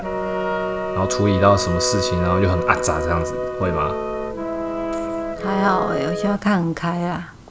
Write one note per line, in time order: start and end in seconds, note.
0.00 1.02 F#3
0.00 4.32 F#4
0.00 1.05 A#4
0.00 4.33 D#5
1.02 3.56 B3
1.02 6.36 B4
3.59 4.35 A3
4.33 5.35 G#3
4.33 5.34 E4
4.33 5.35 E5
5.35 6.36 E3
5.35 6.36 G#4
5.35 6.36 D#5